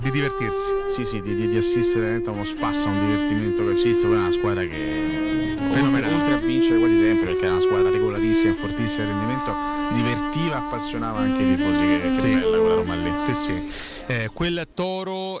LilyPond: \new Staff \with { instrumentName = "viola" } { \time 4/4 \tempo 4 = 140 g'2. f'4~ | f'4. dis'8 d'2 | f'2. dis'4~ | dis'4 cis'4 d'4 e'4~ |
e'4 fis'2 e'4 | d'1~ | d'2 c'4 d'4 | c'4 a4 d'2 | }